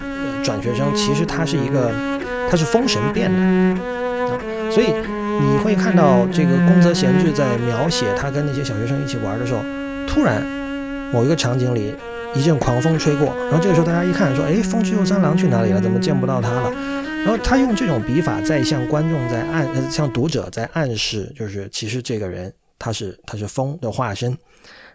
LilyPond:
\new Staff \with { instrumentName = "cello" } { \time 4/4 \tempo 4 = 95 cis'4 gis4 cis4 cis'8 b8 | ais8 gis8 fis4 b4 a4 | gis4 fis4 f4 fis8 gis8 | ais8 b8 cis'2.~ |
cis'2. ais4 | dis'8 cis'8 b4 cis'4 fis4~ | fis2 b8 cis'8 dis'8 b8 | e'8 dis'4. e'2 | }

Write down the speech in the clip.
呃转学生，其实他是一个他是封神变的啊，所以你会看到这个宫泽贤治在描写他跟那些小学生一起玩的时候，突然某一个场景里一阵狂风吹过，然后这个时候大家一看说，哎，风之右三郎去哪里了？怎么见不到他了？然后他用这种笔法在向观众在暗呃向读者在暗示，就是其实这个人他是他是风的化身，